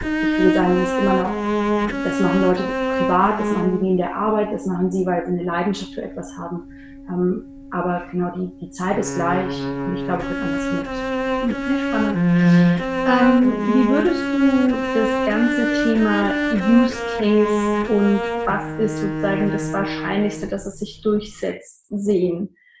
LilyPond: \new Staff \with { instrumentName = "cello" } { \time 4/4 \tempo 4 = 94 dis'4 c'4 gis4 cis'4 | c'4 gis4 cis'2~ | cis'1~ | cis'2 cis2 |
cis'4 c'4 cis'4 f4 | c'4 gis4 cis'4 c'4 | d'4 dis'8 d'8 c'8 ais8 gis4 | ais4 dis2. | }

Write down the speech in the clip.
ich würde sagen, die ist immer noch, das machen Leute privat, das machen die neben der Arbeit, das machen sie, weil sie eine Leidenschaft für etwas haben. Ähm, aber genau, die, die Zeit ist gleich und ich glaube, wird anders genutzt. Okay, spannend. Ähm, wie würdest du das ganze Thema Use Case und was ist sozusagen das Wahrscheinlichste, dass es sich durchsetzt, sehen?